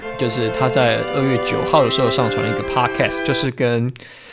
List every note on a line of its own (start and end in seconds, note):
0.00 0.87 A3
0.00 0.86 A4
0.00 0.86 C5
0.00 1.75 F5
0.86 1.73 B3
0.86 3.46 G4
0.86 1.72 D5
1.73 2.17 C4
1.73 3.03 C5
1.73 2.18 E5
2.17 2.60 D4
2.17 2.61 F5
2.61 3.46 E4
2.61 3.46 G5
3.05 3.46 B4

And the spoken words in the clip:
就是他在二月九号的时候上传了一个 podcast，就是跟